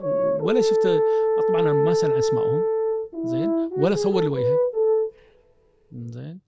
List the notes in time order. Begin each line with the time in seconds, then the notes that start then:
0.00 C#5
0.39 A4
3.12 E4
3.70 F#4
3.92 G#4
4.11 A4
4.34 B4
4.73 A4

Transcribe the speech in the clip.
ولا شفت طبعا أنا ما اسال عن أسمائهم. زين. ولا صور لي وجهه زين.